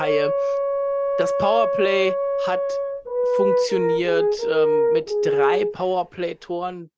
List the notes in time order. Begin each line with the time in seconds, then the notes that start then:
0.00 C#5
3.05 B4
3.69 A#4
4.04 G#4
4.39 A#4
5.07 G#4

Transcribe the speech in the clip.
Haie. Das Powerplay hat funktioniert ähm, mit drei Powerplay-Toren